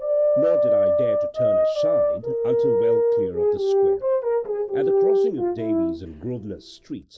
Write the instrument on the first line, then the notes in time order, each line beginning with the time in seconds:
horn
0.00 D5
1.34 D#5
1.75 D5
2.22 A#4
3.33 G#4
3.55 G4
4.00 C5
4.22 A#4
4.45 G#4
4.68 G4
5.36 F4
5.57 E4